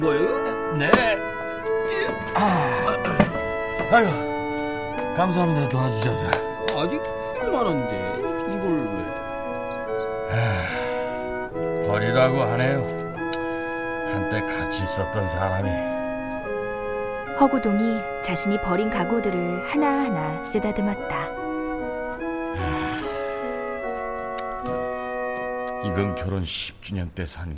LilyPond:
<<
  \new Staff \with { instrumentName = "trumpet" } { \time 4/4 \tempo 4 = 73 a'4 b'4 cis''4 d''4 | e''4 fis''4 gis''4 a''4~ | a''4 fis''4 gis''2 | fis''2 e''2 |
gis''2 a''4 gis''4~ | gis''4 f''2. | fis''2. gis''8 fis''8 | e''2 dis''2 | }
  \new Staff \with { instrumentName = "horn" } { \time 4/4 e'2 a'4 b'4 | a'2 b'4 a'4 | cis''4 b'2 cis''4~ | cis''4 b'8 fis'8 gis'2 |
b'2 cis''4 dis''4 | c''4 cis''2.~ | cis''4 b'2. | cis''2 b'2 | }
  \new Staff \with { instrumentName = "trombone" } { \time 4/4 cis'4 e'2 fis'4 | e'4 d'2 e'4~ | e'4 dis'4 e'2~ | e'4 dis'4 b2 |
e'2. dis'4 | gis'1 | cis'4 dis'8 e'8 fis'8 dis'8 e'8 fis'8 | gis'4 fis'2. | }
  \new Staff \with { instrumentName = "tuba" } { \time 4/4 a4 gis4 a4 b4 | cis'4 d'4 b4 cis'4 | a4 b4 e'8 dis'8 cis'8 b8 | a4 b4 e2 |
e'4 dis'4 cis'4 c'4 | gis4 cis'2 b4 | ais4 b8 cis'8 dis'8 b8 e'8 dis'8 | cis'8 b8 ais4 b2 | }
>>